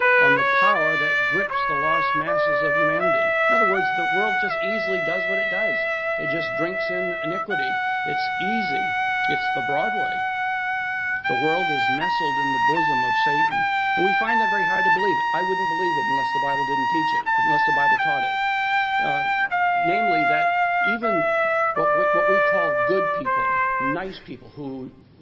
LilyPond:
\new Staff \with { instrumentName = "trumpet" } { \time 4/4 \tempo 4 = 80 b'8 cis''8 d''4 cis''4 d''4 | e''4 fis''4 e''2~ | e''2 fis''2~ | fis''2. g''4 |
ais''4 a''4 g''4 a''4 | ais''2. a''4 | g''2 f''2 | e''4 d''2 c''4 | }